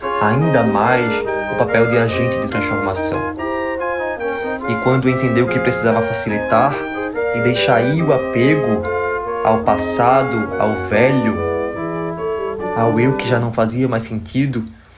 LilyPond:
<<
  \new Staff \with { instrumentName = "trumpet" } { \time 4/4 \tempo 4 = 143 cis''4 dis''4 f''4 g''4 | f''4 dis''4 f''4 g''8 gis''8 | ais''4 gis''4 g''4 f''4 | e''4 f''4 g''4 gis''4 |
g''4 f''4 g''4 dis''4~ | dis''4 f''4 cis''4 dis''4 | f''4 fis''4 d''2~ | d''4 cis''4 d''4 b'4 | }
  \new Staff \with { instrumentName = "horn" } { \time 4/4 gis'4. g'8 ais'4. c''8 | d''4 c''4 ais'2 | c''2 ais'4 gis'8 ais'8 | c''2 cis''4 c''4 |
ais'8 c''8 d''2 c''4~ | c''2 ais'4 gis'4~ | gis'4 fis'2 e'4 | gis'4 a'2~ a'8 g'8 | }
  \new Staff \with { instrumentName = "trombone" } { \time 4/4 f'4 dis'4 d'4 dis'4 | ais'8 gis'8 g'4 f'4 dis'8 f'8 | g'4 f'8 dis'8 cis'8 dis'8 f'4 | g'4 gis'4 ais'4 dis'8 f'8 |
g'8 gis'8 ais'4 b'4 g'4 | gis'4 f'2 dis'4 | cis'2 d'4 b4 | e'2 d'2 | }
  \new Staff \with { instrumentName = "tuba" } { \time 4/4 cis'4 c'4 ais8 gis8 g8 gis8 | ais4 c'4 d'4 dis'4 | e'4 f'4 ais8 c'8 cis'4 | c'4 f4 ais4 c'8 d'8 |
dis'4 ais8 gis8 g4 c'4 | gis4 a4 ais4 c'4 | cis'4 ais4 b4 gis4 | e4 a8 g8 fis8 d8 g4 | }
>>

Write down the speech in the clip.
ainda mais o papel de agente de transformação. E quando entendeu que precisava facilitar e deixar ir o apego ao passado, ao velho, ao eu que já não fazia mais sentido